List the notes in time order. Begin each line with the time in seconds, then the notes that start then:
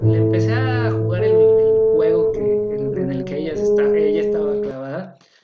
0.01 A2
1.17 A3
2.34 G#3
2.93 F#3
3.54 G#3